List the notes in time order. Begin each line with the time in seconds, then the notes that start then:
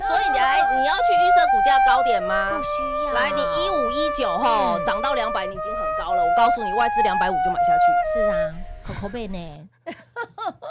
0.00 G5
0.98 F5
1.47 G5
1.96 F5
2.19 D#5
2.45 D5
5.54 D#5
6.07 F5
6.57 G#5
7.29 F#5
7.54 F5
8.02 D#5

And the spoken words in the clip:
所以你来，你要去预设股价高点吗？不需要。来，你一五一九吼涨到两百，你已经很高了。我告诉你，外资两百五就买下去。是啊，可可贝呢？